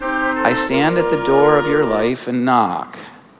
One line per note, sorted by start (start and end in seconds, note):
0.00 0.68 C4
0.00 0.69 D#4
0.00 0.35 G4
0.00 0.69 C5
0.35 0.70 A4
0.68 2.09 A#3
0.68 2.10 F4
0.68 2.10 A#4
0.68 2.10 D5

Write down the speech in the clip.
I stand at the door of your life and knock.